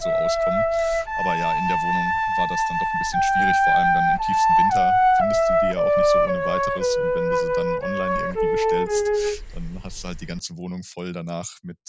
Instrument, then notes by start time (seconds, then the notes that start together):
flute
0.00 E5
1.05 A5
3.12 G5
4.18 A5
4.70 F#5
5.20 E5
5.76 D5
6.26 C#5
6.79 B4
7.80 C#5
8.35 A4
8.86 G#4